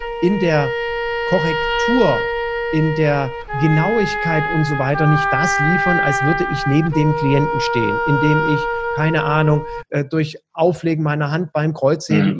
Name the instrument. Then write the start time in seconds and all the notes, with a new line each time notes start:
oboe
0.00 A#4
3.48 G#4
4.92 G4
6.91 A#4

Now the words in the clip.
in der Korrektur in der Genauigkeit und so weiter nicht das liefern, als würde ich neben dem Klienten stehen, indem ich, keine Ahnung, äh, durch Auflegen meiner Hand beim Kreuzheben mhm.